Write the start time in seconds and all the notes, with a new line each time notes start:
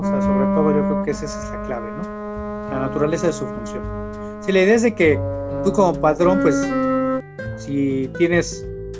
0.00 G3
1.06 G#3
5.07 C#3
6.18 C#4
6.68 C4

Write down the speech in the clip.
O sea, sobre todo yo creo que esa es la clave, ¿no? La naturaleza de su función. Si la idea es de que tú como patrón, pues, si tienes